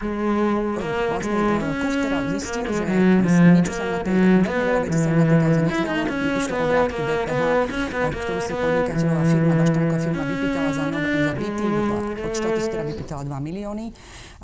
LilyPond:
\new Staff \with { instrumentName = "cello" } { \time 4/4 \tempo 4 = 148 gis2 ais4 gis4 | cis'2 ais8 gis8 fis4 | f4 ais4 fis4 b4 | e2 e'8 dis'8 cis'4 |
b4 ais4 b4 cis'8 b8 | ais4 b4 e2~ | e4 cis'2 d'4 | gis2 a2 | }